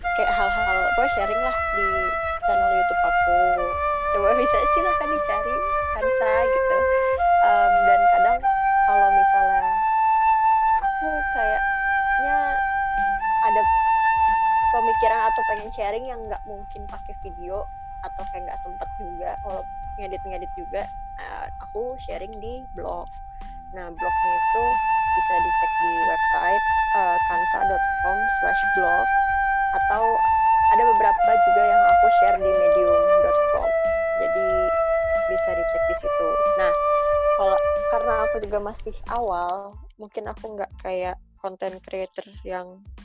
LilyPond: \new Staff \with { instrumentName = "flute" } { \time 4/4 \tempo 4 = 50 f''4 e''4 f''4 d''4~ | d''4 c''4 f''4 g''4 | a''4 g''2 a''4~ | a''4 g''2.~ |
g''1 | a''2. g''4~ | g''4 a''4 f''4 d''4 | e''2 d''2 | }